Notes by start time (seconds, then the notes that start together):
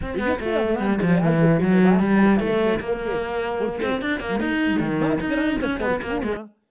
0.02 C4
0.18 B3
0.40 A3
0.79 G3
1.01 F3
1.21 E3
1.61 F#3
1.99 G3
2.39 A3
2.79 A#3
3.81 C4
4.01 D4
4.20 A#3
4.39 D#4
4.79 D#3
5.20 D#4
5.60 C#4
5.80 B3
6.02 A#3
6.23 G#3